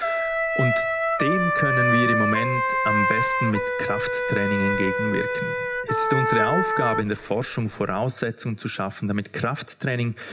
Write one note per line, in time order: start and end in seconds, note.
0.00 1.18 E5
1.18 2.34 D5
2.34 3.52 C5
3.53 5.87 B4
5.87 7.05 A4